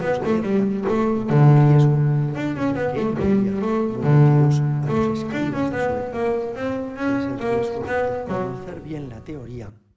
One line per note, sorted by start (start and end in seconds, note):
0.00 0.21 B3
0.25 0.42 A3
0.42 0.84 G3
0.88 1.29 A3
1.29 2.35 D3
2.35 2.56 D4
2.56 2.74 C#4
2.74 2.96 B3
2.96 3.17 A3
3.19 3.61 G3
3.61 4.03 A3
4.03 4.87 D3
4.88 5.30 A3
5.32 5.52 D4
5.52 5.71 C#4
5.71 6.13 B3
6.13 6.55 A#3
6.55 6.96 C4
6.96 7.38 C#4
7.39 7.81 A#3
7.87 8.27 B3
8.27 8.69 F#3